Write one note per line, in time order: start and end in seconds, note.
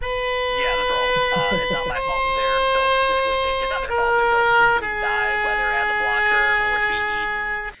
0.01 1.94 B4
1.94 3.88 C5
3.89 4.81 A#4
4.81 7.71 G#4